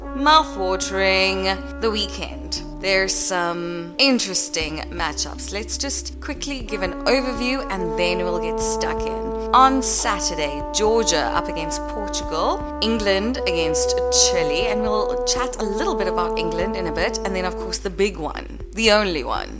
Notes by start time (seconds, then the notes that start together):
0.00 C#4
2.22 D4
6.66 C#4
7.74 A3
10.02 D4
13.33 B3
15.56 A3